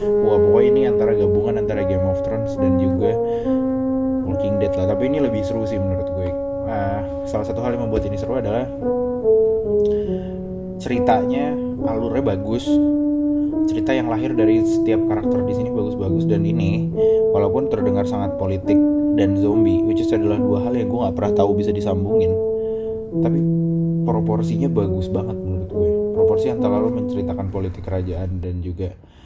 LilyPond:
\new Staff \with { instrumentName = "tuba" } { \time 4/4 \tempo 4 = 70 gis2 cis'4 c'8 ais8 | c'4 cis'2.~ | cis'2~ cis'16 b8 a8 gis8 fis16~ | fis8. b4 cis'4 d'4 dis'16~ |
dis'8. e'4 b4 e4 a16~ | a8. b8 cis'8 d'4 e'4 b16~ | b8. gis4 a4~ a16 e4~ | e4 fis4 gis8 a8 b4 | }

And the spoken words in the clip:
Wah pokoknya ini antara gabungan antara Game of Thrones dan juga Walking Dead lah. Tapi ini lebih seru sih menurut gue. Uh, salah satu hal yang membuat ini seru adalah ceritanya alurnya bagus. Cerita yang lahir dari setiap karakter di sini bagus-bagus. Dan ini walaupun terdengar sangat politik dan zombie which is adalah dua hal yang gue nggak pernah tahu bisa disambungin. Tapi proporsinya bagus banget menurut gue. Proporsi antara lo menceritakan politik kerajaan dan juga